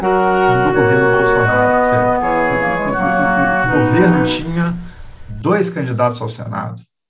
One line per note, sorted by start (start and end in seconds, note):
0.00 0.73 F#3
0.00 1.46 F#4
0.00 0.73 A#4
0.00 0.73 F#5
0.73 1.47 A#3
0.73 2.19 F#4
0.73 1.45 C#5
1.45 2.56 B3
1.45 2.21 B3
1.45 2.18 D#5
2.20 2.95 E3
2.20 2.92 G#4
2.20 3.68 C#5
2.59 2.75 A#3
2.75 2.93 G#3
2.92 3.67 F#3
2.92 3.65 A#3
2.92 4.38 F#4
3.65 4.40 B2
3.65 4.38 D#4
3.65 4.42 B4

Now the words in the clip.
do governo Bolsonaro. Ou seja, o, o, o, o governo tinha dois candidatos ao Senado.